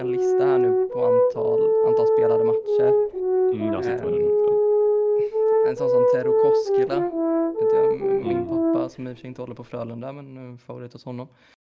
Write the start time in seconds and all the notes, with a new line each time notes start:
0.00 F#4
0.89 B4
1.34 A4
2.64 G#4
3.13 F#4
3.59 E4
3.77 F#4
4.01 G#4
5.31 A4
5.77 B4
6.21 A4
6.65 G4
6.91 F4
7.10 E4
7.54 A4
8.00 G4
8.24 F4
8.45 E4